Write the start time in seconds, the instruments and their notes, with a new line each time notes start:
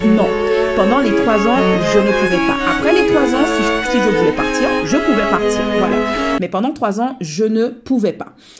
0.00 cello F#3, viola F#4, violin A4 C#5
0.28 cello G#3
0.50 cello A3
0.76 cello C4
1.02 cello C#4, viola E4, violin G#4
1.26 viola G#4, violin C#5
1.54 cello F#3, viola A4, violin D#5
1.78 cello G#3, viola G#4, violin C5
1.93 cello C4
2.05 cello G#3, viola F#4, violin G#5
2.30 cello C#4, viola E4, violin C#5
2.57 viola D#4, violin F#5
2.80 viola E4, violin G#4 G#5
3.09 cello B3, violin F#5
3.32 cello A3, violin C#5
3.84 cello B3, viola D#4, violin B4
4.09 violin A4
4.34 cello C4, violin G#4 G#5
4.86 cello C#4, viola C#4, violin E5
5.36 cello G#3, viola B3, violin D#5
5.90 violin E5
6.15 cello A#3, viola C#4